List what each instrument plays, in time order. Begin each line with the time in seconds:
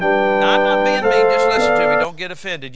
0.00 tuba G3, trombone D4, horn B4, trumpet G5
1.01 tuba A3, trombone A4, horn C5, trumpet F5
1.55 tuba B3, horn D5